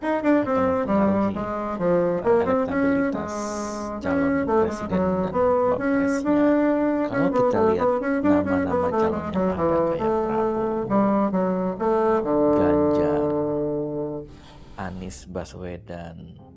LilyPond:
\new Staff \with { instrumentName = "bassoon" } { \time 4/4 \tempo 4 = 135 dis'8 d'8 c'4 g4 gis4 | f4 ais8 c'8 cis'4 gis4~ | gis4 cis'4 a8 gis8 fis4 | b4 cis'4 d'2 |
cis'8 b8 a8 b8 cis'8 d'8 cis'8 b8 | a8 gis8 fis8 e4 a4.~ | a8 g4 fis4 a4 d8~ | d1 | }